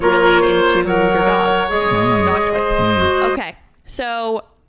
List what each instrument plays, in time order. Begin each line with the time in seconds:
0.00 bassoon A#3, clarinet F4, oboe A#4, flute C#5
0.41 oboe C5
0.83 bassoon F#3, clarinet A#4, oboe C#5, flute F#5
1.68 bassoon G#3, clarinet G#4, flute D#5
2.53 oboe C5
2.96 clarinet F#4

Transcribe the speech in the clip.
really into your dog. You got a lot of dog toys. Okay, so